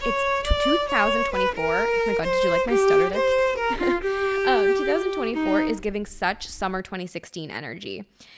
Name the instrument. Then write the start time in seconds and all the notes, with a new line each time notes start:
violin
0.00 C#5
0.43 D5
0.87 C#5
1.32 B4
1.55 A#4
2.23 C5
2.68 G4
3.13 C5
3.55 A#4
3.79 F4
4.01 G4
5.33 D#4